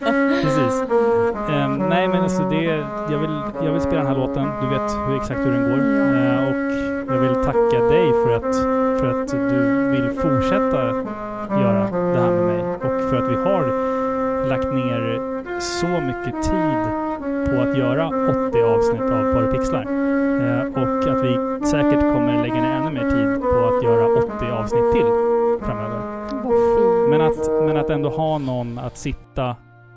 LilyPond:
\new Staff \with { instrumentName = "bassoon" } { \time 4/4 \tempo 4 = 68 cis'8 c'8 ais8 gis8 fis4 gis4 | cis4 gis4 cis'2 | c'8 ais4 c'4 cis'4 c'8~ | c'8 gis8 g8 f4 c'4.~ |
c'4. f'4 dis'4 cis'8~ | cis'8 c'8 ais8 c'4 cis'4 c'8~ | c'8 d'4 dis'8 cis'8 b8 ais8 gis8 | ais4 gis4 ais4 dis4 | }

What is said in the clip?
Ja, precis. Ehm, nej, men alltså det... Jag vill, jag vill spela den här låten. Du vet hur exakt hur den går. Ja. Eh, och jag vill tacka dig för att, för att du vill fortsätta göra det här med mig. Och för att vi har lagt ner så mycket tid på att göra 80 avsnitt av Paripixlar. Eh, och att vi säkert kommer lägga ner ännu mer tid på att göra 80 avsnitt till framöver. Vad fint. Men att, men att ändå ha någon att sitta